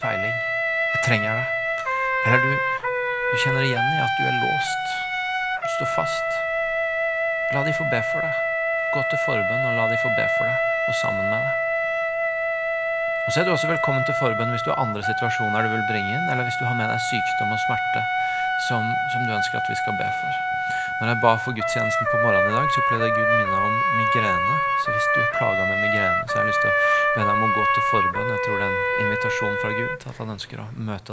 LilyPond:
\new Staff \with { instrumentName = "trumpet" } { \time 4/4 \tempo 4 = 64 e''2 c''4 b'4 | g''4 fis''4 e''2~ | e''1~ | e''1 |
fis''1~ | fis''2. e''8 d''8 | cis''8 d''8 cis''4. d''8 e''4 | d''4 cis''4 b'2 | }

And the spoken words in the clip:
peiling. Jeg trenger det.' Eller du, du kjenner igjen i at du er låst. Du står fast. La de få be for deg. Gå til forbønn og la de få be for deg og sammen med deg. Og så er du også velkommen til forbønn hvis du har andre situasjoner du vil bringe inn, eller hvis du har med deg sykdom og smerte som, som du ønsker at vi skal be for. Når jeg ba for gudstjenesten på morgenen i dag, så opplevde jeg Gud minne om migrene. Så hvis du er plaga med migrene, så har jeg lyst til å be deg om å gå til forbønn. Jeg tror det er en invitasjon fra Gud til at han ønsker å møte